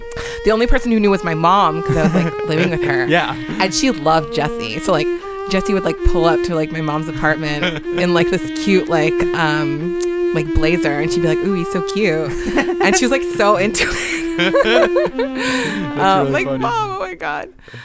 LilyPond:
\new Staff \with { instrumentName = "viola" } { \time 4/4 \tempo 4 = 115 ais'2 gis'4 g'4 | gis'4 f'4 dis'2 | ais4 dis'8 f'8 g'4. f'8~ | f'8 dis'2~ dis'8 f'4 |
dis'4 f'4 e'8. f'4~ f'16 | e'4 f'4 g'4 f'4~ | f'2. e'4 | f'4 c'4 d'4 c'4 | }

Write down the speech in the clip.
The only person who knew was my mom because I was like living with her. Yeah. And she loved Jesse. So like Jesse would like pull up to like my mom's apartment in like this cute like um like blazer and she'd be like, Ooh, he's so cute. and she was like so into it. That's Uh, really like, funny. mom, oh my god.